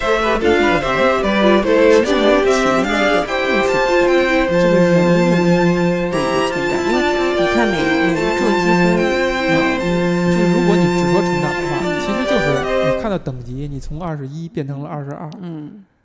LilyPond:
<<
  \new Staff \with { instrumentName = "violin" } { \time 4/4 \tempo 4 = 147 e''4 f''4 e''4 d''4 | c''4 d''4 e''4 f''4 | g''4 a''4 g''4 a''4~ | a''2. ais''4 |
a''2 g''2 | a''2 g''2 | a''1~ | a''2 g''8. fis''16 dis''4 | }
  \new Staff \with { instrumentName = "violin" } { \time 4/4 c''8 b'8 a'8 b'8 c''4 b'4 | a'4 g'2 d''4 | c''1~ | c''1~ |
c''4 d''2 c''4~ | c''1~ | c''1~ | c''4 d''2 c''4 | }
  \new Staff \with { instrumentName = "viola" } { \time 4/4 a'8 g'8 f'4 g'4. f'8 | e'4 d'4 c'4 gis'4 | g'4. f'4 e'8 f'4~ | f'2. g'4 |
f'2. e'4 | f'2. e'4 | f'1~ | f'2 g'2 | }
  \new Staff \with { instrumentName = "cello" } { \time 4/4 a4 d'4 c'4 g4 | a4 b4 c'4 d'4 | e'4 f'4 c'4 f4~ | f2. e'4 |
f'8 e'8 d'8 c'8 ais2 | a8 g8 f4 c'2 | f1 | f'8 e'8 d'8 c'8 b4 c'4 | }
>>